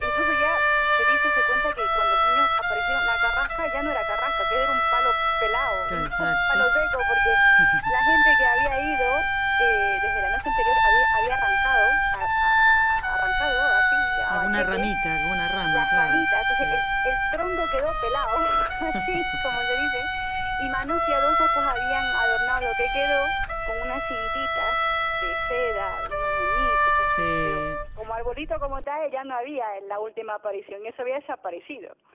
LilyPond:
\new Staff \with { instrumentName = "oboe" } { \time 4/4 \tempo 4 = 69 d''2 e''4 f''4 | e''2. f''4 | g''4 a''4 g''2 | a''4 g''4 a''4 fis''4~ |
fis''4 g''2. | e''8 dis''8 e''8 fis''2~ fis''8 | e''4 fis''4 g''4 e''4~ | e''2 d''2 | }